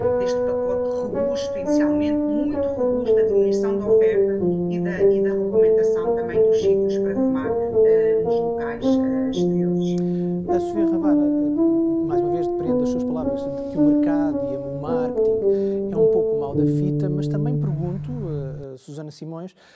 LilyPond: \new Staff \with { instrumentName = "tuba" } { \time 4/4 \tempo 4 = 109 b2 cis'4 d'4~ | d'8 cis'8 b8 a8 g4 a8 g8 | f4 g4 a4 ais8 a8 | g4 c'8 ais8 a4 ais4 |
c'4 f2 f'8 e'8 | d'4 e'4 f'4 b4 | cis'4 d'4 cis'4 b8 a8 | g4 a4 d2 | }